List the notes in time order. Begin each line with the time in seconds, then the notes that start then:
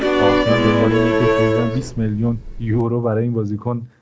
0.00 B3 D4 F#4 D5
0.46 G#3 B3 E4
0.89 A3 C#5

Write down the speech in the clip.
آرسنال دنبال اینه که حدودا 20 میلیون یورو برای این بازیکن